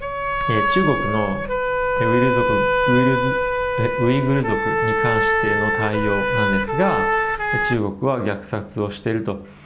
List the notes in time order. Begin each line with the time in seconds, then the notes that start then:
0.00 C#5
1.48 B4
4.43 A4
5.92 B4
6.67 A4
7.38 G#4